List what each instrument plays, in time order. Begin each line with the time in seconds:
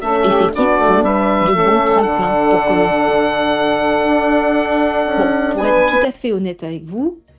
0.00 bassoon A3, horn C#4, saxophone A4, oboe E5
0.25 saxophone G4
0.50 bassoon B3, horn D4, saxophone F#4, oboe D5
0.78 bassoon A3
1.02 bassoon G3, saxophone B4, oboe E5
1.52 bassoon A3, horn C#4, saxophone A4
2.02 bassoon D3, horn D4, oboe F#5
4.04 bassoon D4
5.05 bassoon C#4
5.57 bassoon B3, saxophone B4, oboe G#5